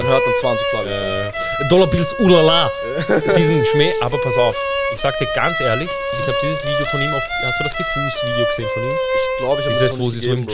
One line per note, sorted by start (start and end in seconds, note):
0.00 0.42 B4
0.42 0.86 C#5
0.87 1.31 D#5
1.32 1.76 E5
1.76 3.19 C#5
3.19 4.08 A4
4.10 4.52 B4
4.52 4.96 C#5
4.98 5.40 D#5
5.40 5.84 E5
5.85 6.62 C#5
6.62 6.84 D5
6.84 7.28 E5
7.28 7.72 F5
7.73 8.15 E5
8.15 8.59 D5
8.60 9.49 C5
9.50 9.91 D5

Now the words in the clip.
Man ja. hört dann 20 Flavio. Songs. Äh, Dollar Bills, ulala. Diesen Schmäh, aber pass auf. Ich sag dir ganz ehrlich, ich habe dieses Video von ihm auf. Hast du das Diffus-Video gesehen von ihm? Ich glaube, ich habe Dieses, das wo noch sie nicht so im gegeben, Bro.